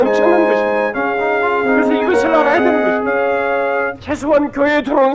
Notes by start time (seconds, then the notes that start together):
0.00 G#3 D#4 C5 G#5
0.93 C#4 G#4 F5
1.20 D#4
1.42 F4
1.63 C4 D#4
1.89 F#5
2.00 G#5
2.10 A#3 A#4 C#5 F#5
2.55 C4 G#4 D#5
3.04 C#4 C#5 F5